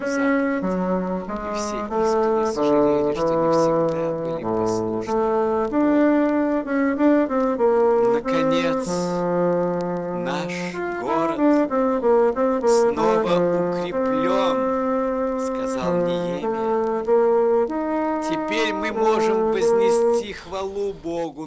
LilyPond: \new Staff \with { instrumentName = "bassoon" } { \time 4/4 \tempo 4 = 95 cis'4 fis4 gis4 a4 | d4 e2 a,4 | a4 d'4. cis'8 d'8 c'8 | ais4 c'4 f2~ |
f4 f'8 e'8 d'8 c'8 ais8 c'8 | ais8 a8 f4 c'2~ | c'4 f4 a4 ais4 | dis'2 a4 ais4 | }